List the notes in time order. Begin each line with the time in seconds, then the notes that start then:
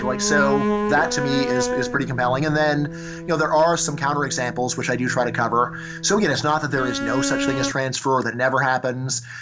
0.00 G#3
0.99 B3
1.94 E3
6.76 C#4